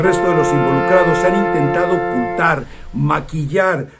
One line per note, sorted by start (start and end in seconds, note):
0.00 2.50 F3
0.00 2.51 F4
0.00 2.52 A4
0.00 2.54 F5